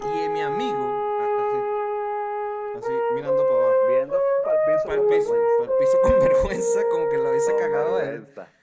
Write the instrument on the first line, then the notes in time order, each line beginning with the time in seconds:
horn
0.00 G#4
2.82 A#4
3.25 C5
4.08 C#5
4.44 D#5
4.87 G#4
5.25 A#4
5.67 C5
6.48 A#4